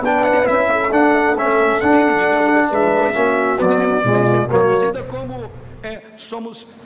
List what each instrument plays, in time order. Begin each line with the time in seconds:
0.00 tuba B3, trombone D4, horn B4, trumpet G5
0.24 trumpet F#5
0.44 tuba C#4, trombone E4, trumpet E5
0.71 horn A4
0.91 trombone D4, tuba D4, trumpet F#5
1.35 tuba A3, trombone C#4, trumpet E5
1.80 tuba D4, trombone D4, trumpet F#5
2.69 tuba G#3, horn B4, trumpet E5
3.13 tuba A#3, trombone C#4, horn F#4
3.60 trombone F#3, tuba B3, trumpet D5
4.03 tuba B2, trombone G#3, horn F4
4.48 tuba F#3, trombone A#3, horn F#4, trumpet C#5